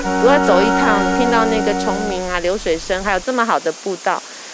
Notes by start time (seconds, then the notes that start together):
0.00 F#3 C#4 A#4 F#5